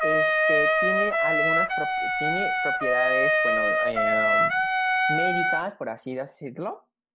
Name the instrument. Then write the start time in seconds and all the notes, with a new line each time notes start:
trumpet
0.00 D#5
1.11 E5
1.69 F#5
2.80 D#5
3.95 E5
4.50 F#5